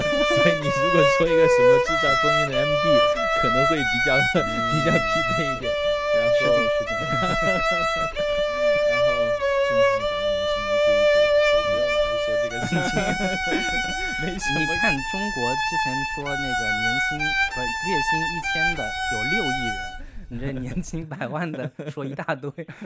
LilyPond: \new Staff \with { instrumentName = "violin" } { \time 4/4 \tempo 4 = 96 d''4 cis''4 b'4 e''4 | d''4 e''4 fis''4 e''4~ | e''4 d''2 e''4~ | e''4 d''2 cis''4 |
d''1 | fis''2. gis''4 | a''2 fis''4. g''8 | a''4. g''8 fis''2 | }